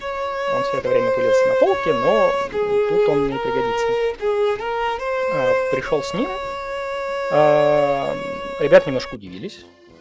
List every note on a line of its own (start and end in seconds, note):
0.00 0.83 C#5
0.85 1.66 C5
1.66 2.49 C#5
2.52 3.31 G#4
3.31 4.14 A#4
4.19 4.59 G#4
4.59 4.99 A#4
4.99 5.82 C5
5.84 9.15 C#5